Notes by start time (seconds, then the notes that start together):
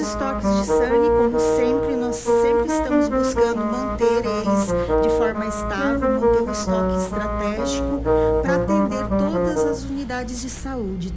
0.00 G#3
0.42 G3
0.67 D#3
0.88 A#3
1.30 D#3
2.25 A#3
2.66 D#4
2.88 D4
3.10 C4
3.35 A#3
3.54 G#3
3.99 A#3
4.23 G#3
4.43 G3
4.66 F3
4.86 D#3
5.33 G#3
5.77 C#4
6.00 C4
6.20 A#3
6.46 G#3
6.65 F#3
7.10 G#3
7.55 C#3
8.03 D#3
8.44 F3
8.66 G3
8.88 G#3
9.09 G3
9.32 F3
9.53 D#3